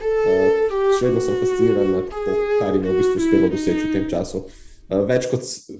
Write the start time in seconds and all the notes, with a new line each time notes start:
0.00 A4
0.70 G4
1.02 F#4
2.11 G#4
2.84 F#4
3.17 E4
3.50 D#4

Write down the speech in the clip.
Uh, še vedno sem fasciniran nad to, kar jim je v bistvu uspelo doseči v tem času. Uh, več, kot,